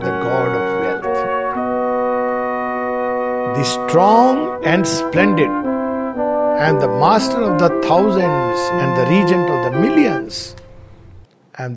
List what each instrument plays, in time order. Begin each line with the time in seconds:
0.00 tuba F#3, trombone C#4, horn A#4, trumpet F#5
1.01 tuba A#3, trombone F#4, trumpet C#5, horn C#5
1.53 tuba B3, horn B4, trumpet D#5
4.61 tuba E4, trombone E4, trumpet G5
5.14 tuba D4, trombone F4
5.62 tuba C4, trombone E4, horn C5
6.13 tuba B3, trombone D4, horn D5
6.65 tuba G3, horn B4
7.16 tuba C4, trombone E4, horn C5
7.45 tuba D4, trombone F4
7.68 tuba E4, trombone G4
7.95 tuba C4, trombone E4
8.17 tuba F4, trombone F4, trumpet A5
8.71 tuba F3
9.21 tuba F4
9.72 tuba E4, trombone G4, trumpet G5